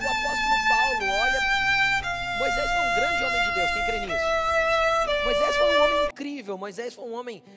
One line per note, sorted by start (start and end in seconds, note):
0.00 1.00 A5
1.00 2.02 G5
2.03 4.06 F5
4.08 5.07 E5
5.07 6.08 D5